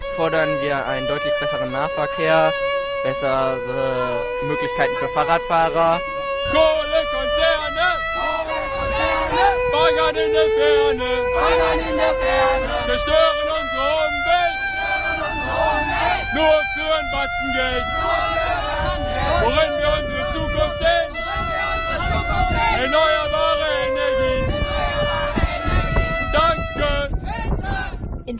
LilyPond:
\new Staff \with { instrumentName = "violin" } { \time 4/4 \tempo 4 = 71 cis''4 d''4 cis''2 | b'2. cis''4 | d''4 e''4 cis''4 b'4 | a'4 b'4 c''4 d''4 |
e''8 f''8 g''4 a''4 g''4 | f''4 e''4 d''2~ | d''4 e''4 f''4 e''8 d''8 | c''4 d''4 e''2 | }